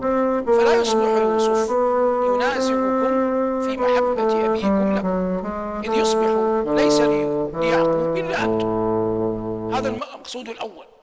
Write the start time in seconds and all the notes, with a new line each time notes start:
0.00 C4
0.45 A#3
0.85 A3
1.67 B3
2.54 C4
3.76 B3
4.15 A3
4.61 G3
5.02 F#3
5.42 G#3
5.86 A3
6.64 D3
7.52 E3
8.36 A2